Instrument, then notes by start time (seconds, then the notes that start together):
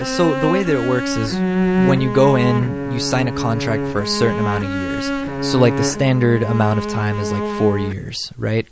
cello
0.00 C4
0.63 C#4
1.31 F#3
1.97 G#3
2.64 C#3
3.96 G#3
4.61 C#4
5.27 C#3
5.93 G#3